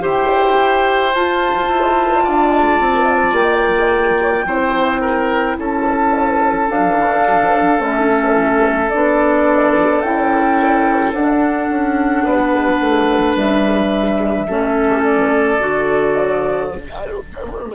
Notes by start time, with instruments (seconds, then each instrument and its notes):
0.00 bassoon E4, clarinet G4, oboe C5, flute G5
1.14 bassoon F4, clarinet F4, flute A5
1.68 bassoon E4
2.23 bassoon D4, oboe D5
2.80 bassoon C4
3.32 bassoon A#3, flute G5
4.45 bassoon C4, clarinet E4, oboe C5
5.00 oboe A#4
5.58 bassoon C#4, oboe A4, flute A5
6.68 clarinet D4, bassoon D4, flute F5
7.78 bassoon A3, clarinet C#4, flute E5
8.90 bassoon B3, clarinet D4, flute D5
10.00 bassoon C#4, clarinet E4, flute G5
11.13 bassoon D4, clarinet D4, flute F#5
11.69 bassoon C#4
12.24 bassoon B3, oboe B4
12.80 bassoon A3
13.35 bassoon G3, flute E5
14.47 bassoon A3, clarinet C#4, oboe A4
15.03 flute D5
15.59 bassoon D3, clarinet F#4